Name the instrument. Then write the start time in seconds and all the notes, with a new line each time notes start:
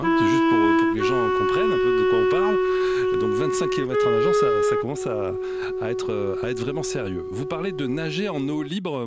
clarinet
0.01 E4
0.96 F#4
3.89 G#4
4.84 F#4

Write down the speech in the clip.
hein. C'est juste pour, pour que les gens comprennent un peu de quoi on parle. Donc 25 km en nageant, ça, ça commence à, à, être, euh, à être vraiment sérieux. Vous parlez de nager en eau libre.